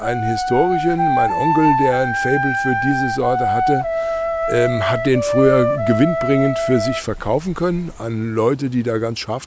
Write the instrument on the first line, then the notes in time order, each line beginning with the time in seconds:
flute
0.00 F#5
0.97 G5
1.27 A5
1.91 G5
3.20 F#5
3.82 E5
5.13 D5
5.76 E5